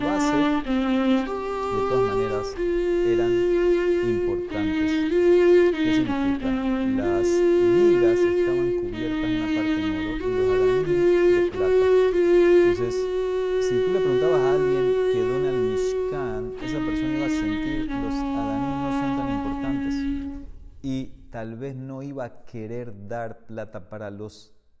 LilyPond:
\new Staff \with { instrumentName = "viola" } { \time 4/4 \tempo 4 = 94 d'4 c'4 g'2 | f'2. dis'4 | f'4 dis'8 cis'8 c'4 f'4~ | f'2 dis'2 |
fis'4 f'4 fis'4 f'4 | fis'1~ | fis'2 dis'2 | cis'1 | }